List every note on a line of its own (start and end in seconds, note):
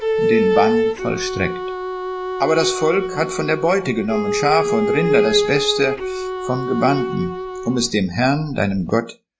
0.00 0.95 A4
0.98 4.07 F#4
4.07 5.98 G#4
5.99 7.89 F#4